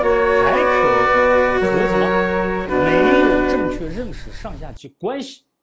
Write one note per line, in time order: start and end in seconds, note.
0.00 0.50 A#3
0.00 2.68 F#4
0.00 0.53 C#5
0.00 0.81 C#5
0.50 1.04 B3
0.50 1.60 D5
0.81 1.06 A#4
1.06 1.60 B2
1.06 1.60 B4
1.60 2.67 F#3
1.60 2.66 A#4
1.60 2.68 C#5
2.66 3.77 B2
2.66 3.76 D4
2.66 3.73 F#4
2.66 3.75 B4